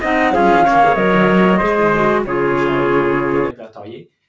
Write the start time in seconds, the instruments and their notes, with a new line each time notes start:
0.00 cello C4, clarinet D#4, trumpet D#5, flute F#5
0.33 cello C#4, clarinet F4, trumpet G#4, flute F5
0.64 cello A#3, clarinet C#4, trumpet C#5
0.82 clarinet G#4
0.94 cello F#3, clarinet A#4, flute D#5
1.57 cello G#3, clarinet G#4, trumpet C5
1.94 clarinet F#4
2.25 cello C#3, clarinet F4, trumpet G#4, flute C#5